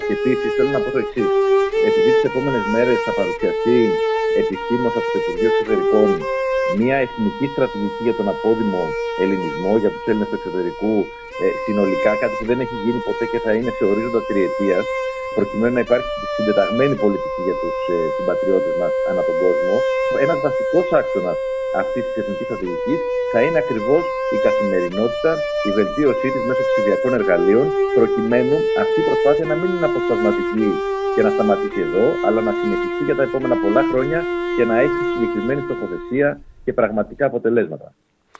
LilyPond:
\new Staff \with { instrumentName = "violin" } { \time 4/4 \tempo 4 = 53 gis'4 g'8 a'8 ais'4 a'4 | ais'8. a'16 g'8 c''8 ais'2~ | ais'2 c''4 ais'4 | c''2 d''4 c''4~ |
c''1 | b'4 c''4 d''4 c''4 | g'4 a'4 f'4 g'4 | f'4. e'8 f'2 | }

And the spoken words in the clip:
Και επίσης θέλω να πω το εξής. Επειδή τις επόμενες μέρες θα παρουσιαστεί επισήμως από το Υπουργείο Εξωτερικών μια εθνική στρατηγική για τον απόδημο ελληνισμό, για τους Έλληνες του εξωτερικού ε, συνολικά, κάτι που δεν έχει γίνει ποτέ και θα είναι σε ορίζοντα τριετίας, προκειμένου να υπάρξει συντεταγμένη πολιτική για τους ε, συμπατριώτες μας ανά τον κόσμο. Ένας βασικός άξονας αυτής της εθνικής στρατηγικής θα είναι ακριβώς η καθημερινότητα, η βελτίωσή της μέσω ψηφιακών εργαλείων, προκειμένου αυτή η προσπάθεια να μην είναι αποσπασματική και να σταματήσει εδώ, αλλά να συνεχιστεί για τα επόμενα πολλά χρόνια και να έχει συγκεκριμένη στοχοθεσία και πραγματικά αποτελέσματα.